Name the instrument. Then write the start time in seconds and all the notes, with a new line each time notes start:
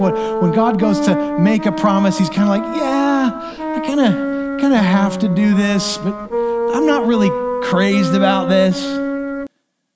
bassoon
0.00 A3
0.77 D4
1.56 D#4
2.35 E4
3.57 D#4
3.93 C#4
4.75 F#3
5.49 G#3
6.29 A#3
7.11 B3
7.89 C4
8.68 C#4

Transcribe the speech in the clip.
what, when God goes to make a promise, he's kind of like, yeah, I kind of kind of have to do this, but I'm not really crazed about this.